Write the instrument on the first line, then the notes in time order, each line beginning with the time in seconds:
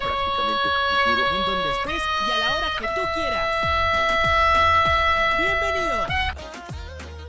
oboe
0.00 C#5
1.87 D#5
2.82 E5
6.08 F#5